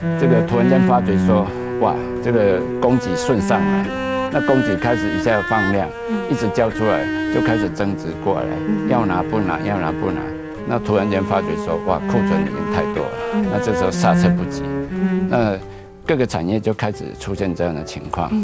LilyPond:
\new Staff \with { instrumentName = "cello" } { \time 4/4 \tempo 4 = 125 e4 fis4 fis,4 b,4~ | b,2 b4 g4 | c'4 d'4 dis'4 f'4 | ais2 dis'2 |
dis1~ | dis2 gis2~ | gis4 g4 gis4 ais4 | b4 f4 cis4 fis4 | }